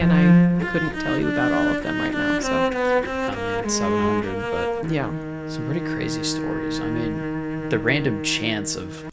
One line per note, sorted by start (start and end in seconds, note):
0.00 0.60 F3
0.62 0.93 F4
0.93 1.21 D#4
1.21 1.82 D4
1.83 2.12 D#4
2.12 2.42 D4
2.42 2.72 C4
2.72 3.02 B3
3.05 3.33 C4
3.33 3.63 A#3
3.63 4.23 G#3
4.23 4.84 A#3
4.87 9.10 D#3